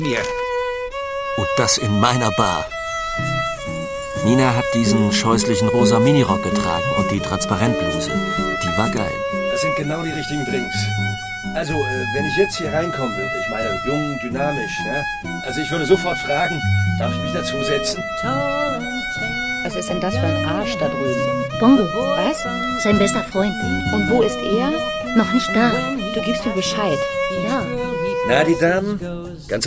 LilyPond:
\new Staff \with { instrumentName = "violin" } { \time 4/4 \tempo 4 = 67 b'4 cis''4 dis''4 e''4 | cis''2 b'4 cis''4 | dis''4 e''4 cis''4 fis''4~ | fis''4 gis''4 e''2 |
gis''4 fis''2 dis''4 | e''4 fis''4 dis''4 cis''4 | dis''4 e''4 fis''4 dis''4 | e''4 dis''8 cis''4. b'4 | }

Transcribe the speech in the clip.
mir. Und das in meiner Bar. Nina hat diesen scheußlichen rosa Minirock getragen und die Transparentbluse. Die war geil. Das sind genau die richtigen Drinks. Also, äh, wenn ich jetzt hier reinkommen würde, ich meine, jung, dynamisch, ja? Also, ich würde sofort fragen, darf ich mich dazusetzen? Was ist denn das für ein Arsch da drüben? Bongo. Was? Sein bester Freund. Und wo ist er? Noch nicht da. Du gibst mir Bescheid. Ja. Na, die Damen? Ganz